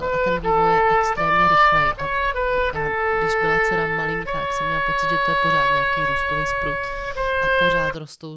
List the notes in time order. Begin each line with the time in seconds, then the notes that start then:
0.00 B4
0.43 A4
1.16 D5
1.97 C#5
2.34 B4
2.74 A4
4.26 C#5
7.15 C5